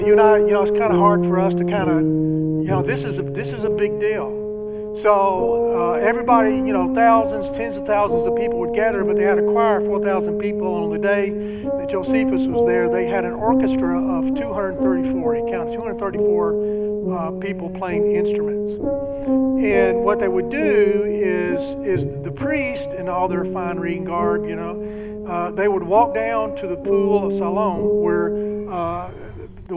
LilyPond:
\new Staff \with { instrumentName = "tuba" } { \time 4/4 \tempo 4 = 67 gis4 f4 dis4 cis4 | gis2 ais4 c'4 | cis'4 ais4 gis2~ | gis4 cis'8 c'8 ais4 c'4 |
cis'8 c'8 ais4 gis4 fis4 | gis4 cis'8 c'8 ais4 gis4 | cis'8 cis8 cis'4 fis4 gis4~ | gis4 cis'4 g4 gis4 | }